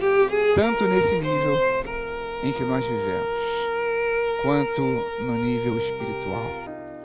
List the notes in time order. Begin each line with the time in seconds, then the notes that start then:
0.00 G4
0.30 G#4
0.61 A#4
1.23 C5
1.85 A#4